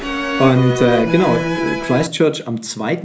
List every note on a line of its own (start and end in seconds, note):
0.00 0.54 A#3
0.00 0.52 C#4
0.00 0.52 C#5
0.00 0.54 F#5
0.52 1.03 B3
0.52 1.04 F#4
0.52 2.07 B4
0.52 1.06 D#5
1.03 1.55 E3
1.03 2.07 E4
1.03 2.07 G#5
1.58 2.07 E4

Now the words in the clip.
Und äh, genau, Christchurch am 2.